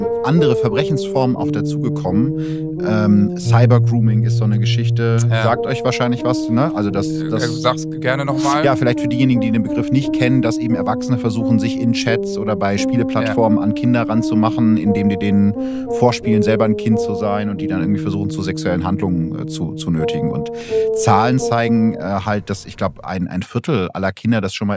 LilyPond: \new Staff \with { instrumentName = "tuba" } { \time 4/4 \tempo 4 = 87 ais8 a8 g4 d4 dis4 | f4 ais,2. | ais4 dis'4 dis2 | dis'4 d'8 c'8 d'8 dis'4 b8~ |
b8 c'4 g4 c'4 d'8~ | d'8 dis'4 ais4 c'8 ais8 gis8~ | gis8 ais4 dis2~ dis8~ | dis4 ais4 a4 ais4 | }